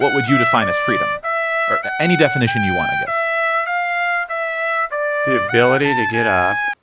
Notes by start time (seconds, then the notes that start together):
0.00 F#5
0.28 E5
0.60 D5
1.23 E5
1.83 F#5
2.45 G5
3.06 E5
3.66 F5
4.29 E5
4.91 D5
5.49 F#5
5.83 A5
6.13 G#5